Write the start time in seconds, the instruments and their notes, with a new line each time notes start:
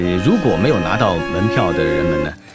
0.00 cello C4, viola D#4, violin D#5 G#5
1.15 cello C#4, viola F4, violin C#5
1.70 violin C5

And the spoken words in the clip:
如果没有拿到门票的人们呢，